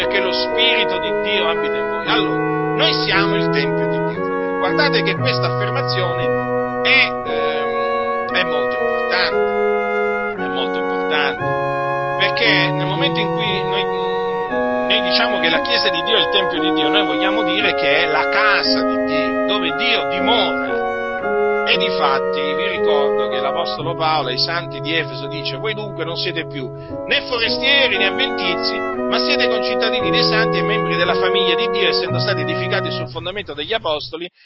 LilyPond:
<<
  \new Staff \with { instrumentName = "trumpet" } { \time 4/4 \tempo 4 = 58 b'1 | cis''4 dis''2 cis''4 | dis''4 f''4 fis''4 gis''4 | ais''2 gis''2 |
fis''4 f''4 dis''4 f''4 | fis''8 f''8 dis''2 cis''4~ | cis''2. fis''8 e''8 | dis''4 cis''2 dis''4 | }
  \new Staff \with { instrumentName = "horn" } { \time 4/4 fis'4 gis'4 a'4 gis'4 | ais'4 b'2 cis''4 | b'2 ais'4 cis''4~ | cis''8 b'8 ais'4 dis''4 cis''8 b'8 |
ais'8 c''8 cis''4 dis''4 cis''4~ | cis''2 c''4 gis'4~ | gis'2. fis'4~ | fis'4 gis'4 fis'2 | }
  \new Staff \with { instrumentName = "trombone" } { \time 4/4 dis'4. e'8 fis'4 e'8 dis'8 | cis'4 fis'2.~ | fis'4 gis'4 cis'4 f'4 | fis'2. f'4 |
fis'4 gis'2. | fis'8 gis'8 ais'4 gis'8 fis'8 e'4~ | e'2~ e'8 dis'8 cis'4 | b2 ais4 fis4 | }
  \new Staff \with { instrumentName = "tuba" } { \time 4/4 b8 ais8 gis4 dis4 e4 | fis8 e8 b,4 b4 ais4 | b8 ais8 gis4 fis4 cis4 | d8 e8 fis4 b4 cis'4 |
dis'4 cis'4 c'4 cis'8 c'8 | ais8 gis8 fis4 gis4 cis4~ | cis2 cis'8 b8 ais4 | b4 e4 fis4 b,4 | }
>>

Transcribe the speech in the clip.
e che lo Spirito di Dio abita in voi? Allora, noi siamo il Tempio di Dio, fratelli. Guardate che questa affermazione è, ehm, è molto importante è molto importante, perché nel momento in cui noi, mm, noi, diciamo che la Chiesa di Dio è il Tempio di Dio, noi vogliamo dire che è la casa di Dio, dove Dio dimora. E di fatti vi ricordo che l'Apostolo Paolo ai santi di Efeso dice, voi dunque non siete più né forestieri né avventizi, ma siete concittadini dei santi e membri della famiglia di Dio, essendo stati edificati sul fondamento degli Apostoli